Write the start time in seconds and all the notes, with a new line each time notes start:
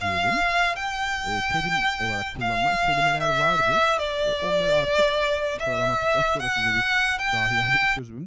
0.00 F5
0.75 G5
2.40 F5
3.20 E5
3.98 D5
5.59 E5
6.39 F#5
7.18 G5